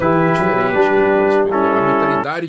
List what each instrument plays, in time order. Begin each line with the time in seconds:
0.00 tuba E3, trombone E4, horn G4, trumpet B4
0.38 tuba F#3
0.73 tuba G3, trombone D4
1.50 trombone C#4, horn E4, trumpet A4